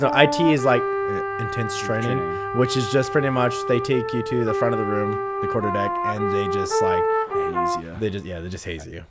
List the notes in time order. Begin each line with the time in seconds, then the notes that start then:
0.00 D4
0.57 G4
3.90 A4
4.47 G4
5.59 F4
6.16 G4
6.70 A4
7.30 G4
7.54 F4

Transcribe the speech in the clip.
doesn't know, IT is like uh, intense training, Training. which is just pretty much they take you to the front of the room, the quarter deck, and they just like Haze, you. they just yeah they just haze you.